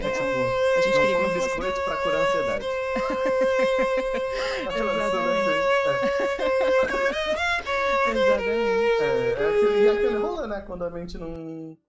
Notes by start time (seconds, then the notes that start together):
0.00 C5
1.61 C#5
2.60 C5
4.69 C#5
6.38 C5
6.89 C#5
7.12 D#5
7.36 F5
7.65 C#5
8.14 C5
8.37 A#4
9.37 G#4